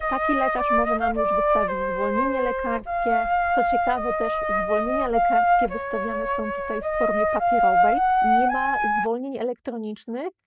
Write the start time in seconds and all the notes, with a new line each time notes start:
0.00 D#5
0.57 D5
0.84 D#5
0.99 F5
1.15 D5
1.67 C5
2.85 F5
3.94 D#5
5.11 F5
5.69 C#5
6.81 D#5
7.39 F5
7.94 F#5
8.49 G#5